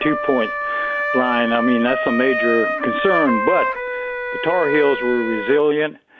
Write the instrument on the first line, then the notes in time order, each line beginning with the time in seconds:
trumpet
0.00 D5
1.86 D#5
2.80 D5
3.26 C5
3.75 B4